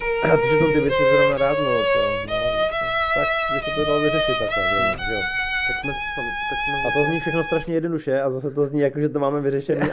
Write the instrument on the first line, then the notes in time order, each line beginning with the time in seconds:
violin
0.00 A#4
0.88 C5
1.37 C#5
2.27 D#5
2.71 E5
3.61 D#5
4.49 E5
4.97 F#5
5.83 G#5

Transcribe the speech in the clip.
A přitom ty by si zrovna rád mluvil třeba, no vidíš no. Tak by se to dalo vyřešit takhle zrovna, hmm. že jo. Tak jsme, sam, tak jsme zase... A to zní všechno strašně jednoduše a zase to zní jako, že to máme vyřešené,